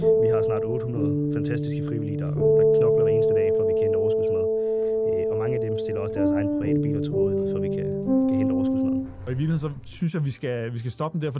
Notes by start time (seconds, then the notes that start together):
0.00 A3
0.94 D3
2.38 A3
6.15 D4
6.63 D3
7.11 G3
8.06 C4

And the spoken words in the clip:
Vi har snart 800 fantastiske frivillige, der, der knokler hver eneste dag, for at vi kan hente overskudsmad. Øh, og mange af dem stiller også deres egen private biler til rådighed, så vi kan, kan hente overskudsmad. Og i virkeligheden så synes jeg, at vi skal, vi skal stoppe den der, for